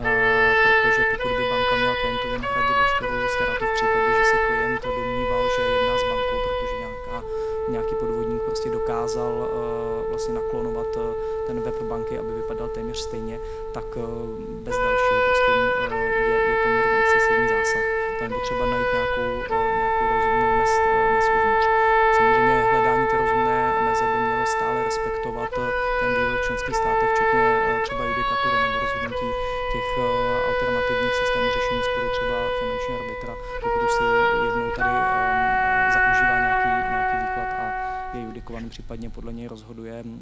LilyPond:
\new Staff \with { instrumentName = "oboe" } { \time 4/4 \tempo 4 = 50 a'4 b'4 cis''8 b'8 a'4 | b'2 a'2~ | a'1~ | a'16 b'4 a'2 b'8.~ |
b'16 a'2.~ a'8.~ | a'4~ a'16 b'4 a'4 cis''8.~ | cis''16 b'2.~ b'8. | ais'4 fis'2. | }